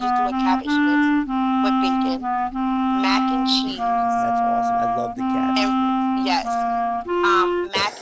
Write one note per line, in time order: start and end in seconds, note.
0.00 0.30 B3
0.30 0.61 C4
0.64 1.26 D4
1.26 2.20 C4
2.20 2.51 B3
2.51 3.76 C4
3.76 5.16 A#3
5.16 6.41 C4
6.41 7.04 A#3
7.05 7.67 F4